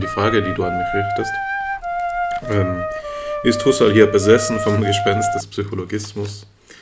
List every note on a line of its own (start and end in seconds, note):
0.00 0.58 D#5
0.59 1.19 F5
1.19 1.79 G5
1.81 2.41 F5
2.41 3.01 D#5
3.02 4.19 D5
4.19 4.79 D#5
4.81 5.41 F5